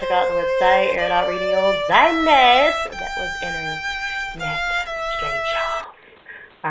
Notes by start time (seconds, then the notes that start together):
0.00 C5
0.99 D5
1.91 E5
2.92 G5
4.39 F5
4.85 E5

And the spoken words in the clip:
Check out the website, airitoutradio.net. That was internet strange y'all.